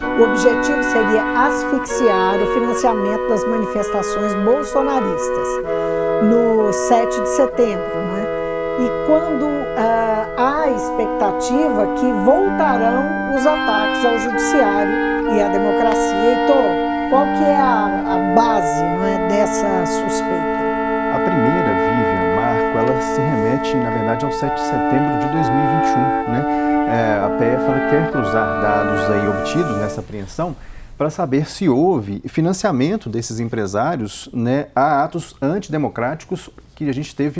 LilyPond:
<<
  \new Staff \with { instrumentName = "flute" } { \time 4/4 \tempo 4 = 64 b'2 cis''4 dis''4~ | dis''2 e''4 dis''4 | e''2.~ e''16 fis''8.~ | fis''4~ fis''16 g''2~ g''8.~ |
g''16 f''2 g''4 f''8.~ | f''16 e''2.~ e''8.~ | e''2 fis''4 g''4 | fis''4 e''4 d''2 | }
  \new Staff \with { instrumentName = "oboe" } { \time 4/4 fis'2 cis''4 b'4~ | b'1~ | b'1~ | b'2~ b'16 c''4 g'8 gis'16~ |
gis'16 ais'2. a'8.~ | a'1~ | a'1~ | a'4. g'8 fis'2 | }
  \new Staff \with { instrumentName = "clarinet" } { \time 4/4 d'2 fis'2 | gis'4 a'8 fis'8 gis'4 fis'4 | gis'2.~ gis'16 dis'8.~ | dis'16 d'2 dis'4 d'8.~ |
d'1~ | d'16 cis'2.~ cis'8.~ | cis'2 d'4 e'4 | d'4 cis'4 a2 | }
  \new Staff \with { instrumentName = "bassoon" } { \time 4/4 b,4 b4 ais4 b4 | gis4 b4 e4 b4 | e2.~ e16 b8.~ | b4~ b16 g4 c'4 ais8.~ |
ais2~ ais16 g4 d8.~ | d16 a2.~ a8.~ | a2 d'4 cis'4 | d'4 a4 d2 | }
>>